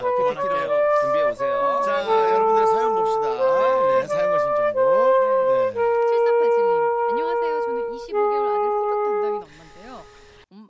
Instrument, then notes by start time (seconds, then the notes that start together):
saxophone
0.00 B4
0.34 C#5
0.66 D5
1.36 C#5
2.03 A4
3.37 C5
4.07 D5
4.73 C5
5.73 A#4
8.09 G#4